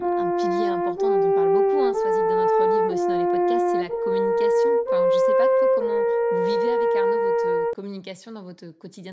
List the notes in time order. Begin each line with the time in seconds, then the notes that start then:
0.00 F4
0.96 G4
1.93 A4
2.89 F4
3.89 A#4
4.86 C5
5.80 A#4